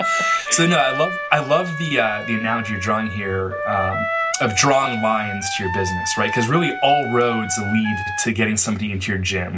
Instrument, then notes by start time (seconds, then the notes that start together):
trumpet
0.00 E5
0.45 D5
1.29 C#5
3.50 D5
3.91 E5
4.32 F#5
5.40 G5
5.62 A5
6.53 F#5
7.83 G#5